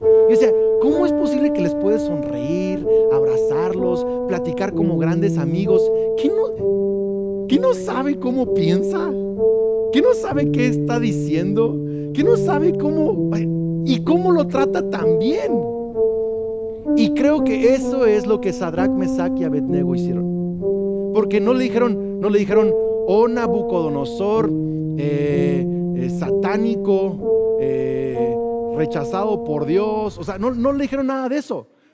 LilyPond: \new Staff \with { instrumentName = "tuba" } { \time 4/4 \tempo 4 = 64 a4 d'2 a4 | b4 e4 a4 g4 | fis4 g4 a4 d4~ | d4 g4 e4 f8 g8 |
a8 ais8 a4 d'8 c'8 b4 | c'4 f4 g2 | a4 ais4 dis4 f4 | g4 a4 ais2 | }